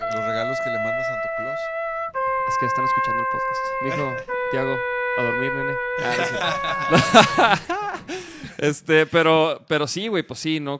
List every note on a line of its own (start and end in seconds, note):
0.00 2.14 E5
2.14 4.27 C5
4.27 6.41 B4
6.41 7.49 C#5